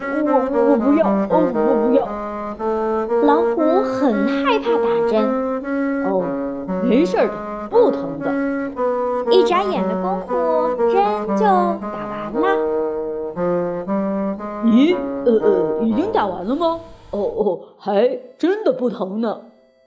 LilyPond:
\new Staff \with { instrumentName = "bassoon" } { \time 4/4 \tempo 4 = 117 cis'8 c'8 ais8 gis8 g8 f8 dis4 | gis4 a4 ais4 c'4 | cis'4 ais4 c'4 cis'4 | cis4 fis4 gis4 cis4 |
cis'4 b4 ais8 gis8 fis4 | b4 ais8 gis8 g4 gis4 | dis2 f4 g4 | gis4 cis4 dis4 gis,4 | }